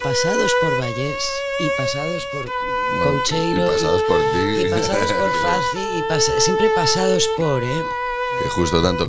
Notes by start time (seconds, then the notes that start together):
0.00 B4
0.81 C#5
2.46 B4
3.30 A4
4.93 B4
5.75 A4
7.40 B4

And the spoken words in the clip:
pasados por Vallés y pasados por Bueno, Coucheiro y pasados por ti. y pasados por Faci y pas- siempre pasados por, ¿eh? Que justo tanto